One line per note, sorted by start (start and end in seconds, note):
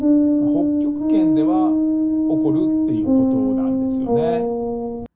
0.00 0.99 D4
0.99 3.03 D#4
3.05 4.05 C4
4.05 5.06 A#3